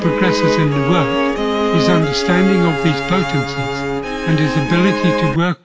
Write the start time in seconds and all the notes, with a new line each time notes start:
0.00 G#3 D#4 G#4 B4
0.67 A#3 C#4 C#5
1.35 G#3 C4 D#5
2.02 C#4 F5
2.71 C#3
4.02 C4 D#4 G#5
4.66 G#3 C5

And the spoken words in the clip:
progresses in the work, his understanding of these potencies and his ability to work